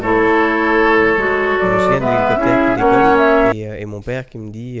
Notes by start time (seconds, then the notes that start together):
0.00 A3 E4 A4 C#5
1.16 G#3 F#4
1.59 F#3 D5
1.99 G#3 B3 B4 E5
2.36 C#4 E4 G#4
2.75 A#3 C#4 C#5 F#5
3.17 E5